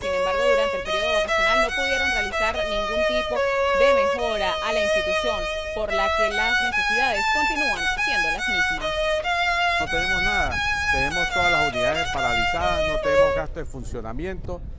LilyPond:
\new Staff \with { instrumentName = "violin" } { \time 4/4 \tempo 4 = 143 cis''2 dis''4 e''4 | fis''4. e''8 dis''2 | cis''2 dis''2~ | dis''2 e''4 fis''4 |
gis''4 a''4 gis''8 fis''8 gis''4 | fis''4 dis''4 f''4. fis''8~ | fis''4 gis''4. fis''8 f''4 | dis''8 f''16 fis''16 f''4 dis''4 cis''4 | }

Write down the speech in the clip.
Sin embargo, durante el periodo vacacional no pudieron realizar ningún tipo de mejora a la institución, por la que las necesidades continúan siendo las mismas. No tenemos nada, tenemos todas las unidades paralizadas, no tenemos gasto de funcionamiento,